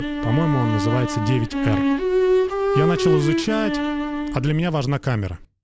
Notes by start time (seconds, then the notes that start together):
0.00 D4
1.51 C#4
1.98 F#4
2.49 G4
2.96 F#4
3.21 E4
3.46 D4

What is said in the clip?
э, по-моему, он называется 9R. Я начал изучать, а для меня важна камера.